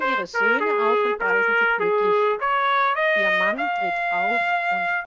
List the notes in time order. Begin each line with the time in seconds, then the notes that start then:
0.00 C5
0.33 A#4
0.59 G#4
1.20 A#4
1.79 G#4
2.40 C#5
2.95 D#5
3.57 F5